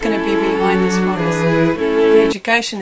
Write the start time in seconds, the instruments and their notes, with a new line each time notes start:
0.00 cello A3, viola C#4, violin E4 A4
0.30 cello G#3
0.57 cello F#3, violin F#4
0.89 viola D4
1.15 cello E3, violin G#4 B4
1.49 viola E4
1.73 cello A3, viola C#4, violin E4 A4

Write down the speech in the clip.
going to be behind as far as the education